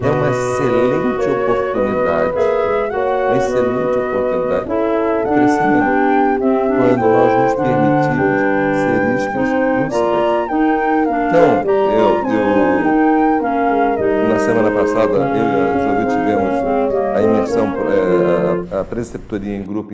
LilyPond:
<<
  \new Staff \with { instrumentName = "flute" } { \time 4/4 \tempo 4 = 103 dis''2 cis''4 dis''4 | e''4 fis''4 dis''2 | e''4 fis''4 g''4 e''4 | g''4 fis''4 g''2~ |
g''4 ais''4 g''4 f''4 | ais''4 gis''4 g''4 f''4 | dis''4 c''4 f''2~ | f''4 dis''4 cis''8 c''4. | }
  \new Staff \with { instrumentName = "horn" } { \time 4/4 b'2 cis''4 b'4~ | b'4 cis''4 b'2 | a'2 g'2 | c''2 b'2 |
c''4 d''4 ais'4. c''8 | d''4 c''4 ais'2~ | ais'4 gis'2. | cis''4. c''8 ais'4 a'4 | }
  \new Staff \with { instrumentName = "clarinet" } { \time 4/4 fis'1 | gis'4 fis'2. | e'4 d'2 c'8 d'8 | e'4 d'2. |
dis'4 f'4 dis'4 d'4 | g'8 f'8 dis'2 cis'4 | dis'2 cis'4. dis'8 | cis'8 c'8 ais8 c'8 cis'8 dis'8 f'4 | }
  \new Staff \with { instrumentName = "tuba" } { \time 4/4 b,4 b4 ais4 b4 | ais8 gis8 ais4 b2 | cis'4 d'4 b4 c'4 | a4 d4 g2 |
c'4 ais4 dis'4 ais8 a8 | g4 c'8 d'8 dis'4 ais8 gis8 | g4 gis4 cis4 cis'8 c'8 | ais8 gis8 g8 a8 ais4 f4 | }
>>